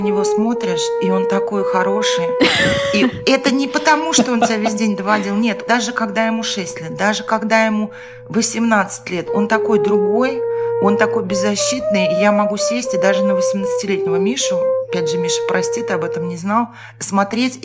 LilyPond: \new Staff \with { instrumentName = "horn" } { \time 4/4 \tempo 4 = 117 gis'4 ais'2 b'4~ | b'4 cis''4 b'2~ | b'1~ | b'1~ |
b'2 ais'8 gis'4. | ais'2 c''8 d''8 dis''4~ | dis''8 d''8 c''4. b'8 g'4 | c''4 ais'2. | }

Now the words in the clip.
него смотришь, и он такой хороший. И это не потому, что он тебя весь день доводил. Нет, даже когда ему 6 лет, даже когда ему 18 лет, он такой другой, он такой беззащитный, и я могу сесть и даже на 18-летнего Мишу, опять же, Миша, прости, ты об этом не знал, смотреть,